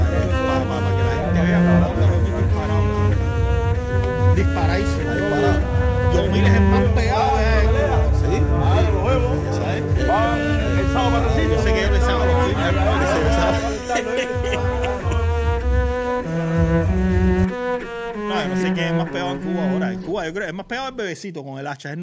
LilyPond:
\new Staff \with { instrumentName = "cello" } { \time 4/4 \tempo 4 = 96 cis'8 c'8 ais4 f4 ais,4 | gis4 ais4 b4 cis'4 | d'4 b4 g4 a4~ | a4 d2. |
d'4 cis'4 a4 b4 | cis'2 b2 | ais4 b4 e4 fis4 | b8 ais8 gis8 fis8 e8 cis8 fis4 | }